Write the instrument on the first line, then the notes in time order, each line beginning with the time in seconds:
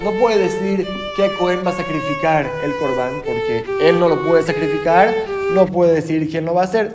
violin
0.00 A4
0.83 D5
1.63 C#5
2.41 B4
3.24 A4
3.66 G4
4.05 F#4
4.47 G#4
4.88 A4
5.26 G4